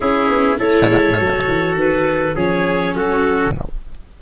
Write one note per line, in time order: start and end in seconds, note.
0.00 0.28 C#4
0.00 0.57 C#4
0.00 0.59 E4
0.00 0.58 G#4
0.28 0.58 B3
0.57 0.85 A3
0.57 1.16 E4
0.57 2.35 A4
0.57 1.77 C#5
0.85 1.15 G#3
1.16 1.47 F#3
1.16 2.34 F#4
1.47 1.74 E3
1.74 2.32 D#3
1.74 2.36 B4
2.35 2.94 F3
2.35 3.51 C#4
2.35 2.94 G#4
2.35 2.95 C#5
2.94 3.51 F#3
2.94 3.51 F#4
2.94 3.51 A4